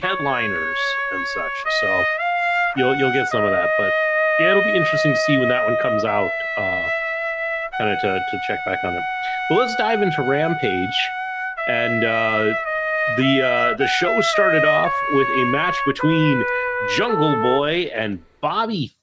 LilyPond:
\new Staff \with { instrumentName = "trumpet" } { \time 4/4 \tempo 4 = 109 cis''2. dis''4 | f''4 fis''4 dis''2~ | dis''2. e''4~ | e''2 fis''2~ |
fis''1~ | fis''4 e''2 dis''4 | e''4 fis''8 e''8 dis''4 cis''4~ | cis''4 b'2 a'4 | }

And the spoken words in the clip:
headliners and such. So you'll you'll get some of that, but yeah, it'll be interesting to see when that one comes out. Uh, kind of to to check back on it. Well, let's dive into Rampage, and uh, the uh, the show started off with a match between Jungle Boy and Bobby